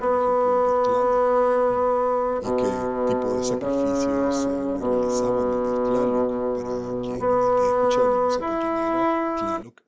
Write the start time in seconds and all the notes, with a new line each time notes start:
0.00 B3
2.42 B2
3.60 C#3
4.78 B2
7.19 B3
8.39 E4